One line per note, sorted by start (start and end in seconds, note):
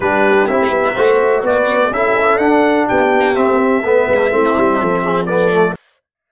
0.00 0.45 G3
0.00 0.49 D4
0.00 0.94 G4
0.00 0.47 B4
0.47 0.70 C4
0.47 0.96 E4
0.47 1.43 E5
0.70 0.94 B3
0.94 1.43 A3
0.94 1.92 F#4
0.94 1.42 C5
1.43 1.90 B3
1.43 1.91 B4
1.43 1.93 D5
1.90 2.38 C#4
1.90 2.40 E4
1.90 2.88 A4
1.90 2.38 E5
2.38 2.86 D4
2.38 3.35 D4
2.38 2.86 F#5
2.88 3.37 B3
2.88 3.84 G4
2.88 3.35 G5
3.35 3.83 C4
3.35 5.25 E5
3.83 4.07 A3
3.83 4.30 B3
3.83 4.32 B4
4.08 4.31 G#3
4.30 4.55 A3
4.30 5.26 C4
4.30 4.80 E4
4.57 4.81 G3
4.80 5.76 F3
4.80 5.02 A4
5.02 5.26 G#4
5.25 5.51 B3
5.25 5.74 A4
5.25 5.74 D5
5.51 5.75 A3